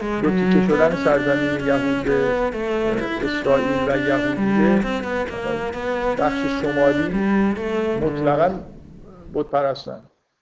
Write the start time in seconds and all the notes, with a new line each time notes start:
0.00 G#3
0.25 F#3
0.70 B3
0.91 C#4
1.15 D4
1.60 C#4
2.07 B3
2.52 A3
2.99 E4
3.23 D4
3.45 C4
3.91 D4
4.36 G3
4.82 C4
5.03 B3
5.29 A#3
5.73 B3
6.17 C#4
6.64 D4
7.12 G3
7.56 A3
8.03 D3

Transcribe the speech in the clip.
دو تیکه شدن سرزمین یهود به اسرائیل و یهودیه مثلا بخش شمالی مطلقا بت پرستن